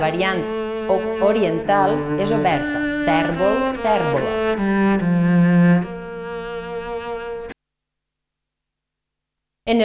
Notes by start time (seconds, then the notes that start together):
0.00 A3
1.65 D3
2.50 D4
3.34 C4
3.75 A#3
4.19 A3
4.58 G3
5.00 F3
5.82 A#3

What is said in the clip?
variant oriental és oberta, tèrbol, tèrbola. En